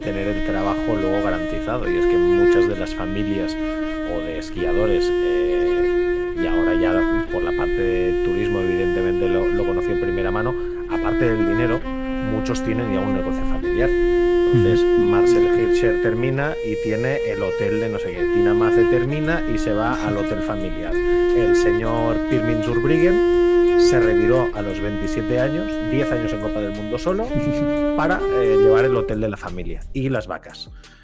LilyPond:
\new Staff \with { instrumentName = "viola" } { \time 4/4 \tempo 4 = 66 dis'2 f'4 dis'4~ | dis'4 f'2 e'4 | f'1 | e'4 c'2 f'4~ |
f'2 ais'2 | f'4 dis'2 f'4 | dis'4 f'2 dis'4~ | dis'2 d'4 g'4 | }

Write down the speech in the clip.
tener el trabajo luego garantizado. Y es que muchas de las familias o de esquiadores, eh, y ahora ya por la parte del turismo, evidentemente lo, lo conocí en primera mano, aparte del dinero, muchos tienen ya un negocio familiar. Entonces, Marcel Hirscher termina y tiene el hotel de no sé qué. Tina Mace termina y se va al hotel familiar. El señor Pirmin Zurbriggen se retiró a los 27 años, 10 años en Copa del Mundo solo, para eh, llevar el hotel de la familia y las vacas.